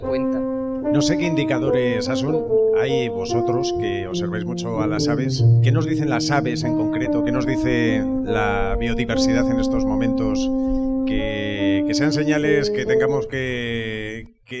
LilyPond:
\new Staff \with { instrumentName = "tuba" } { \time 4/4 \tempo 4 = 145 c'2 d'4 dis'4 | b4 c'8 ais8 a4 ais4 | f'2 f4. dis8 | d8 c8 ais,4 dis2 |
dis'4 d'4 dis'4 c'4 | ais2 c'2~ | c'2. cis'4 | d'2 gis4 a4 | }